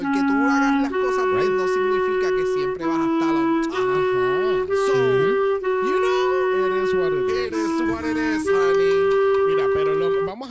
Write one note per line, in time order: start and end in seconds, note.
0.00 0.89 C#4
0.89 2.77 F#4
2.79 3.72 E4
3.72 4.65 F#4
4.67 5.61 G4
5.61 7.48 F#4
7.49 7.96 E4
7.98 8.44 D#4
8.44 10.31 G4